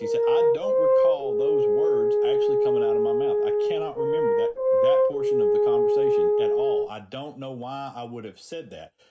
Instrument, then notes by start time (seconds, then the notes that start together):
horn
0.00 A#4
0.59 C5
1.19 G#4
3.95 A#4
4.56 C5
5.11 G#4